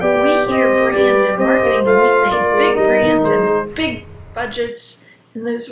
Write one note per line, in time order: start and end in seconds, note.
0.00 0.47 B3
0.00 1.84 G4
0.00 0.46 D5
0.00 0.46 G5
0.46 0.93 C4
0.46 0.92 C5
0.46 0.91 D#5
0.91 1.37 G3
0.91 1.36 B4
0.91 1.37 D5
1.36 1.60 C4
1.36 2.27 C5
1.36 1.84 D#5
1.63 1.84 A#3
1.84 2.30 A3
1.84 2.74 F4
1.84 2.31 F5
2.31 2.51 A#3
2.31 3.44 A#4
2.31 2.75 D5
2.51 2.74 G#3
2.74 3.00 G3
2.74 3.66 D#4
2.74 3.21 D#5
3.02 3.23 D#3
3.23 3.69 G#3
3.23 3.69 C5
3.44 3.67 G#4